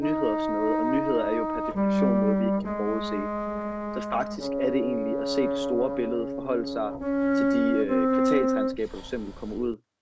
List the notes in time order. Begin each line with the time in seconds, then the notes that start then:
0.00 D#4
1.74 G3
2.64 G#3
4.37 C#3
6.98 C#4
7.87 C4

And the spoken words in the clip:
nyheder og sådan noget? Og nyheder er jo per definition noget, vi ikke kan forudse. Så faktisk er det egentlig at se det store billede, forholde sig til de øh, kvartalsregnskaber, for simpelthen kommer ud,